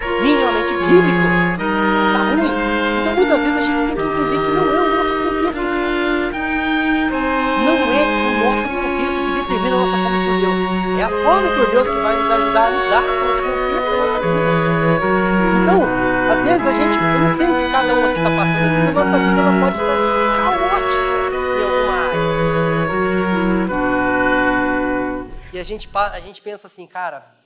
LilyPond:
<<
  \new Staff \with { instrumentName = "oboe" } { \time 4/4 \tempo 4 = 76 cis''2 dis''4 f''4~ | f''4 dis''2 f''4 | g''4 gis''2. | ais''2 dis''4 e''4 |
fis''8 e''8 dis''4 cis''2 | b'4 e''4 fis''4 gis''4 | fis''8 e''2~ e''8 dis''4 | cis''2 b'2 | }
  \new Staff \with { instrumentName = "oboe" } { \time 4/4 ais'4 gis'4 ais'4 c''4 | ais'1~ | ais'4 c''2 cis''4~ | cis''2 c''4 cis''4~ |
cis''4. b'4. ais'4 | fis'4 gis'4 b'2 | ais'4 b'4 cis''4 b'4~ | b'4 ais'4 fis'2 | }
  \new Staff \with { instrumentName = "clarinet" } { \time 4/4 f'2 dis'2 | d'4 g'2 f'4 | dis'2. f'4 | fis'2 gis'2 |
fis'4. gis'16 a'16 gis'4 fis'8 e'8 | dis'4 e'4. dis'8 e'8 dis'8 | cis'4 gis'4 fis'2 | gis'4 fis'8 e'8 d'2 | }
  \new Staff \with { instrumentName = "cello" } { \time 4/4 ais4 f4 g4 gis4 | ais4 dis4 dis'4 d'4 | dis'4 c'4 gis4 cis'4 | fis2 gis4 cis'4 |
ais4 b4 e4 fis4 | b,4 gis8 e8 b4 e4 | fis4 gis4 ais4 b4 | e4 fis4 b,2 | }
>>